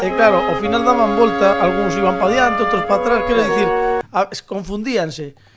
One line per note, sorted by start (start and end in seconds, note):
0.00 3.45 G#4
0.00 0.62 D#5
0.00 0.59 G#5
0.07 0.62 C4
0.62 2.24 C#4
0.62 2.26 C#5
0.62 3.45 F5
2.24 2.83 G#3
2.24 2.87 D5
2.87 3.46 B3
2.87 4.01 C#5
3.45 4.01 A#3
3.45 4.01 F#4
3.45 4.01 F#5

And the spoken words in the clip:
E claro, ao final daban volta, algúns iban pa diante, outros para atrás, quero claro. dicir, a, confundíanse.